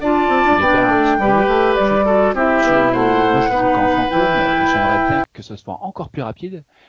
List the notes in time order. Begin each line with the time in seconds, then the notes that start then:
0.00 D4 F4 D5 A5
0.28 C4
0.44 D4
0.59 B3 D4 G5
0.88 A3
1.17 G3 G4 B4
1.47 A3
1.75 G3 D5
2.05 F#4 A4
2.33 C4 E4 G4 E5
2.62 B3
2.92 A3 C5 F#5
3.49 B3 D#4 B4
4.09 E3 E4 G5
4.71 E4